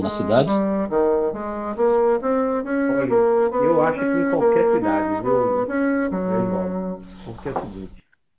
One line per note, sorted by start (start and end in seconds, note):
0.00 0.43 G#3
0.45 0.89 G3
0.89 1.32 D#3
1.32 1.76 G#3
1.76 2.20 A#3
2.21 2.63 C4
2.63 3.07 C#4
3.09 3.50 A#3
3.50 3.94 B3
3.94 4.38 C#4
4.39 4.80 A#3
4.80 5.23 D#4
5.23 5.66 B3
5.67 6.10 C#4
6.11 6.98 F#3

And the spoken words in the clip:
na cidade? Olha, eu acho que em qualquer cidade, viu, Vesvaldo? Porque é o seguinte,